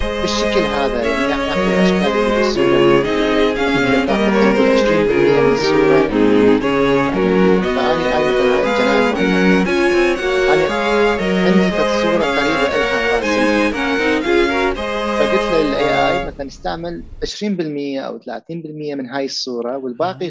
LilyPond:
<<
  \new Staff \with { instrumentName = "violin" } { \time 4/4 \tempo 4 = 118 dis''2 e''8 dis''4.~ | dis''4 cis''4 dis''4 f''4 | dis''8 cis''8 c''4 ais'2 | gis'4 cis''4 ais'4 dis''4~ |
dis''4 f''4 fis''4 gis''4 | fis''4 f''4 dis''2 | f''4 fis''4 gis''4 fis''4 | f''4 dis''2 f''4 | }
  \new Staff \with { instrumentName = "violin" } { \time 4/4 c''2 cis''2 | c''4 gis'2. | ais'4. gis'4. g'4 | dis'4 gis'4 fis'2 |
b'2 ais'4 cis''4~ | cis''2. c''4 | cis''2 c''4 ais'4 | gis'8 ais'8 c''2 cis''4 | }
  \new Staff \with { instrumentName = "viola" } { \time 4/4 gis'2. ais'4 | gis'8 fis'8 f'4 dis'4 cis'8 c'8 | ais4 c'8 dis'8 f'8 ais8 dis'8 cis'8 | c'4 cis'2 b4 |
fis'4 gis'4 cis'4 f'4 | fis'4 gis'4 ais'4 gis'4~ | gis'4 ais'4 dis'4 cis'8 dis'8 | f'8 fis'8 gis'2. | }
  \new Staff \with { instrumentName = "cello" } { \time 4/4 gis2 cis'4 fis4 | gis4 cis4 c'4 cis'4 | g4 gis4 cis4 dis4 | gis,4 cis4 fis4 b4~ |
b8 ais8 gis4 fis4 cis'8 c'8 | ais4 gis4 fis4 gis4 | cis'8 c'8 ais4 gis4 ais8 c'8 | cis'4 gis2 cis4 | }
>>